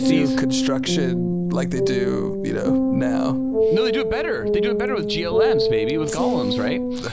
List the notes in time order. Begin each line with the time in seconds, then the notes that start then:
0.00 C4
0.86 F3
1.75 G3
2.64 C4
3.52 A3
4.40 G#3
5.30 A3
6.17 B3